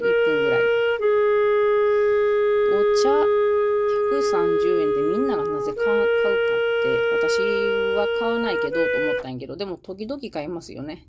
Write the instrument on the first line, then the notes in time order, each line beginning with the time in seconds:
clarinet
0.00 A#4
0.99 G#4
5.75 A#4
8.70 B4